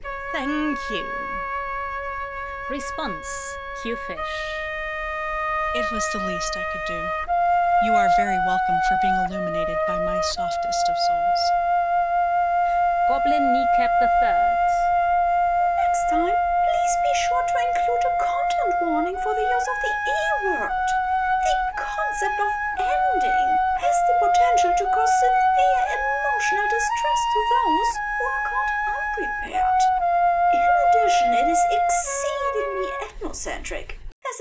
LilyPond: \new Staff \with { instrumentName = "flute" } { \time 4/4 \tempo 4 = 58 cis''1 | dis''2. f''4 | fis''4 dis''4 f''2~ | f''1~ |
f''2~ f''8 fis''8 gis''4 | fis''4 gis''4 fis''4 f''4 | fis''4 gis''4 ais''4 gis''4~ | gis''8 fis''8 f''2 cis''4 | }